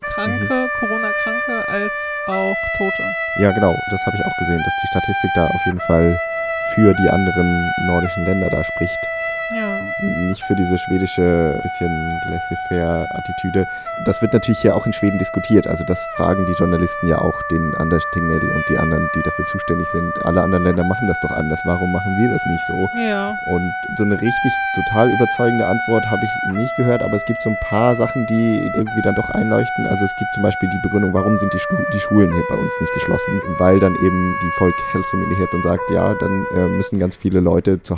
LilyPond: \new Staff \with { instrumentName = "trumpet" } { \time 4/4 \tempo 4 = 52 d''2 e''4 fis''4 | g''4 e''4 fis''4 e''4~ | e''4 fis''2. | e''2 d''2~ |
d''2 fis''2~ | fis''4 g''4 fis''4 e''4~ | e''4 fis''2 d''4 | b'4 cis''2 b'4 | }